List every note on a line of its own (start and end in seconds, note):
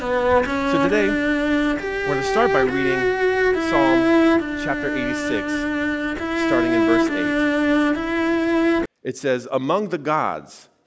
0.00 0.44 B3
0.45 0.89 C#4
0.89 1.78 D4
1.79 2.67 G4
2.68 3.54 F#4
3.54 4.40 E4
4.40 6.16 D4
6.18 7.07 E4
7.08 7.95 D4
7.95 8.83 E4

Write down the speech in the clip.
So today, we're going to start by reading Psalm chapter 86, starting in verse 8. It says, Among the gods,